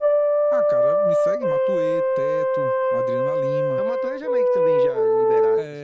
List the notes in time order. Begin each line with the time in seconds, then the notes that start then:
0.00 D5
1.41 C5
4.24 B4
4.93 A4